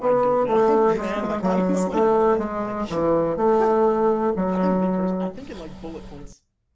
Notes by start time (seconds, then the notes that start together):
0.00 B3
0.46 A3
0.96 G#3
1.41 F#3
1.92 A3
2.38 G#3
2.89 E3
3.36 A3
4.36 F#3